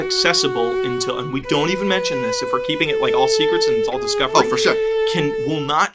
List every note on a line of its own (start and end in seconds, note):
0.00 1.42 F#4
1.44 2.85 B4
2.85 3.92 A4
3.93 4.27 G#4
4.27 5.70 A4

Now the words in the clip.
accessible until and we don't even mention this if we're keeping it like all secrets and it's all discovery Oh, for sure. can will not